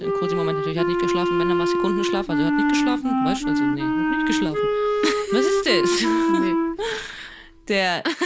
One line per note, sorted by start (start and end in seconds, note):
0.00 0.75 G4
0.75 2.25 F4
2.26 3.00 D4
3.00 3.38 C4
3.39 3.76 D4
3.76 4.50 D#4
4.50 5.25 G#4
5.26 5.64 G4
5.66 6.00 F4
6.00 6.75 E4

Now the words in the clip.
In Cosimo meint natürlich, er hat nicht geschlafen, wenn dann war Sekundenschlaf, also er hat nicht geschlafen, weißt du, also nee, er hat nicht geschlafen. Was ist das? Nee. Der